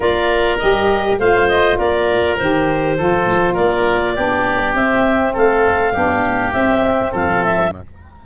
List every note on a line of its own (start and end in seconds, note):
0.00 0.59 A#3
0.00 0.58 F4
0.00 1.18 A#4
0.00 0.58 D5
0.58 1.18 G3
0.58 1.19 G4
0.58 1.17 D#5
1.18 1.77 A3
1.18 2.38 F4
1.18 1.78 C5
1.18 1.48 F5
1.48 1.77 D#5
1.78 2.38 A#3
1.78 2.97 A#4
1.78 2.36 D5
2.36 2.98 D#3
2.36 2.97 G4
2.36 3.55 C5
2.97 3.57 F3
2.97 4.16 F4
2.97 3.53 A4
3.53 4.16 A#3
3.53 4.13 A#4
3.53 4.74 D5
4.15 4.74 B3
4.15 4.75 D4
4.15 5.33 G4
4.74 5.33 C4
4.74 5.94 C4
4.74 5.34 E5
5.33 5.95 A3
5.33 5.92 A4
5.33 6.52 F5
5.93 6.53 B3
5.93 6.51 D4
5.93 7.11 G4
6.51 7.70 C4
6.51 7.13 C4
6.51 7.11 E5
7.11 7.71 F3
7.11 7.71 A4
7.11 7.44 F5
7.44 7.71 E5